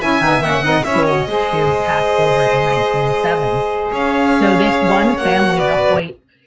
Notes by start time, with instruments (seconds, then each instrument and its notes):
0.00 double bass C#4, saxophone E4, violin E5 G#5
0.20 double bass B3, saxophone D#4
0.42 double bass A#3, saxophone C#4, violin F#5
0.61 double bass C4, saxophone D#4, violin D#5
0.83 double bass C#4, saxophone E4, violin C#5 E5
1.05 saxophone F#4, violin D#5
1.27 double bass G#3, saxophone G#4, violin C5
3.92 double bass C#4, violin C#5 F5
5.17 double bass A#3, saxophone F#4, violin F#5
5.56 double bass B3, violin B4 D5